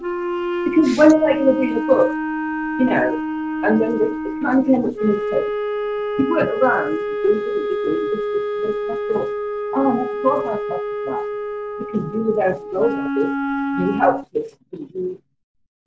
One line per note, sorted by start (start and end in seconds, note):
0.00 0.97 F4
0.97 4.90 D#4
4.94 12.77 G#4
12.77 14.24 C#4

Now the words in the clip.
Because when are they going to read the book? You know, and then the, of came up to me and said, you weren't around, you didn't you this, this, this, and I thought, oh, I myself that. Because you were there as a role model, you helped us, you,